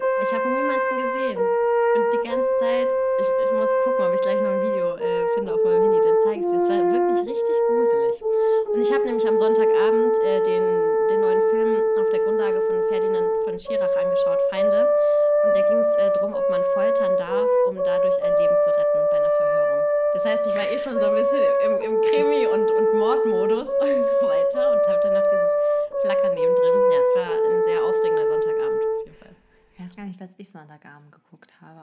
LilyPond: \new Staff \with { instrumentName = "horn" } { \time 4/4 \tempo 4 = 66 c''4. ais'4 c''4.~ | c''4. ais'8 a'4 f'4 | ais'4 a'8 gis'8 a'2~ | a'2. cis''4 |
d''2 cis''4 b'8 cis''8 | d''2. cis''4 | a'2 cis''4 d''4~ | d''8 cis''8 b'4 a'2 | }